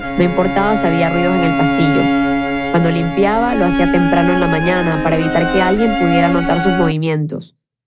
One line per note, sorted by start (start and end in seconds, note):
0.00 3.47 C#3
0.00 4.62 C#4
0.00 6.92 G#4
0.00 3.46 F5
3.47 4.61 C#4
3.47 5.19 G#5
4.61 5.76 C4
4.61 5.78 D#4
5.19 5.76 F#5
5.77 6.92 C#4
5.77 6.35 F5
6.35 6.92 F#5